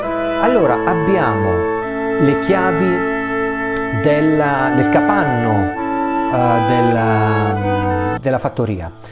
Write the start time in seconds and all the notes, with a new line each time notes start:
0.00 G#3 E4 B4 E5
0.59 A3 A4 C#5
1.81 C#4 E5
4.50 D4 F#5
5.73 C#4 E4 A5
6.33 B3 B4 G5
6.96 A3 C#5 F#5
7.55 B3 D#4 B4
7.89 A4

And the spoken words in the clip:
Allora abbiamo le chiavi della, del capanno uh, della, della, fattoria.